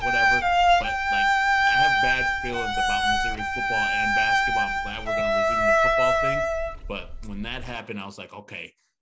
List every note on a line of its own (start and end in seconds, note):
0.00 0.41 G5
0.41 0.83 F5
0.83 2.52 G5
2.52 3.36 F#5
3.37 5.05 G5
5.05 6.74 E5